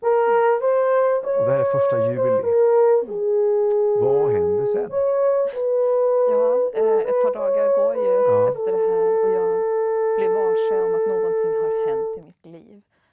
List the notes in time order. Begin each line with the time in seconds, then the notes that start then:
0.02 A#4
0.61 C5
1.23 C#5
2.15 C5
2.43 A#4
3.08 G#4
4.89 C#5
5.53 B4
6.73 A4
7.04 B4
7.36 C#5
7.94 B4
8.55 A4